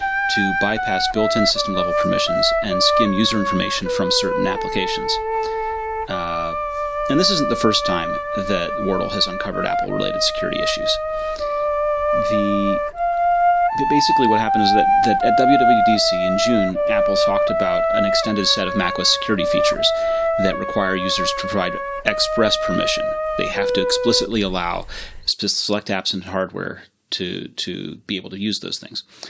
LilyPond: \new Staff \with { instrumentName = "flute" } { \time 4/4 \tempo 4 = 79 g''4 fis''8 e''8 d''4 e''8 d''8 | cis''4 b'4 a'2 | d''1~ | d''8 dis''16 f''16 dis''2 d''4~ |
d''4 f''4 a''4 g''4 | f''4 e''4 d''4 e''4 | cis''4. d''8 e''4 cis''4~ | cis''4 dis''2 b'4 | }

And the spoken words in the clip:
to bypass built-in system level permissions and skim user information from certain applications. Uh, and this isn't the first time that Wardle has uncovered Apple-related security issues. The basically what happened is that, that at WWDC in June, Apple talked about an extended set of macOS security features that require users to provide express permission. They have to explicitly allow select apps and hardware to to be able to use those things.